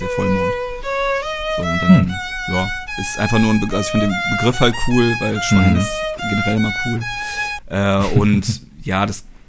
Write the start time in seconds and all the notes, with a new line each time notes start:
0.00 B4
0.82 C#5
1.22 D#5
1.62 E5
2.08 F#5
2.87 G#5
3.70 D#5
4.09 F5
4.52 F#5
4.72 A#5
4.91 G#5
5.34 F5
5.74 D#5
6.18 F5
6.56 F#5
7.00 G#5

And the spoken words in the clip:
der Vollmond. So und dann, hm. ja, ist einfach nur ein Begriff, also ich finde den Begriff halt cool, weil Schwein mhm. ist generell immer cool. Äh, und ja, das